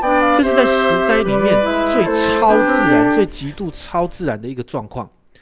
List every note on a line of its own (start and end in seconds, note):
0.00 0.41 B3
0.00 0.42 D4
0.00 0.42 D5
0.00 0.21 G5
0.21 0.41 F5
0.42 1.23 C4
0.42 1.61 G4
0.42 1.23 C5
0.42 1.23 E5
1.23 1.64 G3
1.23 2.02 B4
1.23 1.65 D5
1.61 2.04 G#3
1.61 2.42 E4
1.61 2.05 E5
2.02 2.46 A3
2.02 2.42 A4
2.02 2.46 C5
2.46 2.66 B3
2.46 3.29 D4
2.46 3.29 G4
2.46 2.83 B4
2.66 2.85 C4
2.83 3.26 D4
2.83 3.24 A4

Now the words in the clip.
这是在十灾里面最超自然、最极度超自然的一个状况。